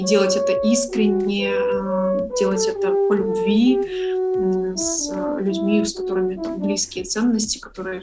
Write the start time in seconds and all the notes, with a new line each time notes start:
0.00 C#5
0.88 F#4
1.38 B4
1.82 C#5
2.30 B4
2.52 A4
2.74 G4
3.16 A4
3.65 G4
3.86 F#4
4.75 E4
4.98 D4
5.46 E4
5.94 F#4
6.36 E4
6.60 D4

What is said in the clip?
делать это искренне, э, делать это по любви, с э, людьми, с которыми там близкие ценности, которые